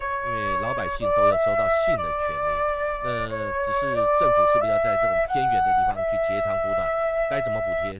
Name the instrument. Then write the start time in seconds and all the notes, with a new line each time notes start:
flute
0.00 C#5
1.00 D5
1.31 E5
1.97 D5
3.29 C#5
3.95 D5
4.61 E5
5.27 F#5
5.94 E5